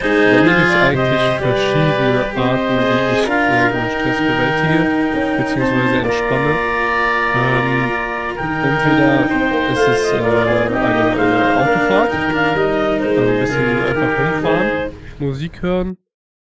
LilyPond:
<<
  \new Staff \with { instrumentName = "clarinet" } { \time 4/4 \tempo 4 = 129 c''4. d''8 dis''4 d''4~ | d''4 dis''2 f''4 | g''1 | a''4 ais''2.~ |
ais''2 g''2~ | g''4 f''8 dis''8 d''4 dis''4 | f''2 g''8 f''8 dis''4 | c''4 ais'2 c''4 | }
  \new Staff \with { instrumentName = "oboe" } { \time 4/4 gis'2 c''4 b'4~ | b'4 c''2 ais'4~ | ais'1 | c''4 d''2.~ |
d''2 ais'2 | c''2 ais'8 gis'8 g'4 | c''4 ais'2.~ | ais'8 gis'4. g'4 gis'4 | }
  \new Staff \with { instrumentName = "cello" } { \time 4/4 dis'4 f'4 g'2~ | g'2 gis'4 f'4 | dis'1~ | dis'4 f'2.~ |
f'2 dis'2~ | dis'4 f'2 dis'4~ | dis'4 d'4 dis'8 d'8 dis'4~ | dis'4 f'4 dis'2 | }
  \new Staff \with { instrumentName = "tuba" } { \time 4/4 gis4 f4 c4 g4~ | g4 c'2 d'4 | dis'4 dis4 dis'4 cis'4 | c'4 ais2.~ |
ais2 dis4 dis'8 d'8 | c'8 ais8 a4 ais8 b8 c'8 ais8 | gis4 ais4 dis4 g4 | gis4 cis4 dis4 gis4 | }
>>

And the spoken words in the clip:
bei mir gibt es eigentlich verschiedene Arten, wie ich, sag ich mal, Stress bewältige, beziehungsweise entspanne. Ähm, entweder es ist äh, eine, eine Autofahrt, also ein bisschen einfach rumfahren, Musik hören.